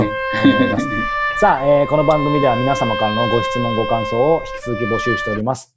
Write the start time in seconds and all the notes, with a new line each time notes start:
0.00 C5
0.76 D5
1.56 C5
4.61 D5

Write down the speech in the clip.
思います。さあ、えーこの番組では皆様からのご質問、ご感想を引き続き募集しております。